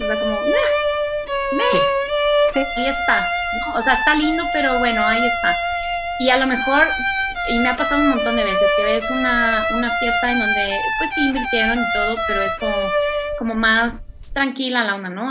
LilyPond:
\new Staff \with { instrumentName = "violin" } { \time 4/4 \tempo 4 = 143 d''2. cis''4~ | cis''4 d''4 f''2~ | f''4 a''4 f''2~ | f''2.~ f''8 g''8~ |
g''4. f''4 e''4 d''8~ | d''4. e''2 f''8~ | f''8 g''4 a''4 g''8 a''16 g''8. | f''4 e''4 d''2 | }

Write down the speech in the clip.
O sea, como, ¡ah! sí. sí. Ahí está, ¿no? O sea, está lindo, pero bueno, ahí está. Y a lo mejor, y me ha pasado un montón de veces, que ves una, una fiesta en donde, pues sí, invirtieron y todo, pero es como, como más tranquila la onda, ¿no?